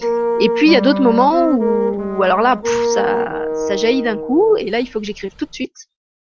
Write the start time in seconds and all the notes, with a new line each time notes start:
0.00 A#3
0.65 G3
1.29 C4
1.58 A#3
1.97 G#3
2.62 A#3
3.27 D#3